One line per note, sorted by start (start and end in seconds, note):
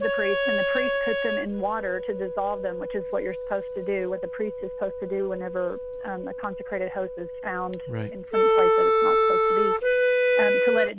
0.00 1.46 C#5
1.46 8.31 B4
8.31 9.79 A4
9.81 10.89 B4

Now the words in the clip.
the priest, and the priest put them in water to dissolve them, which is what you're supposed to do, what the priest is supposed to do whenever um, a consecrated host is found right. in some place that it's not supposed to be, um, to let it